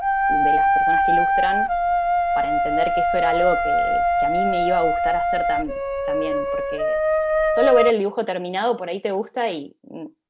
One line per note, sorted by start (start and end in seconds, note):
0.00 1.68 G5
1.68 5.64 F5
5.66 6.77 C#5
6.77 7.90 D#5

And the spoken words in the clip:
de las personas que ilustran para entender que eso era algo que, a mí me iba a gustar hacer también, porque solo ver el dibujo terminado por ahí te gusta y,